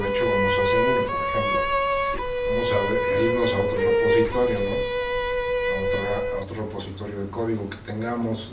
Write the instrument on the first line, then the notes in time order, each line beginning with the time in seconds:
viola
0.00 B4
1.07 C#5
2.18 B4
3.76 A#4
4.31 B4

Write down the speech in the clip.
De hecho, vamos a hacer uno, por ejemplo. Vamos a, ver- a irnos a otro repositorio, ¿no? A, otra, a otro repositorio de código que tengamos.